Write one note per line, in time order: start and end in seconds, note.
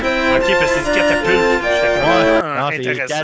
0.00 0.42 C4
0.00 0.40 E4
0.00 0.83 C5
0.00 0.40 G5
0.40 2.01 F4
0.40 0.63 F4
0.40 0.80 A5
0.64 0.84 E4
0.84 1.23 D4
0.84 1.20 D5
0.84 1.24 A#5
1.20 1.60 C4
1.20 1.60 A4
1.20 1.61 A5
1.60 2.00 A#3
1.60 2.03 D5
1.60 2.41 G5
2.03 2.41 A3
2.03 2.41 E4
2.03 2.41 C#5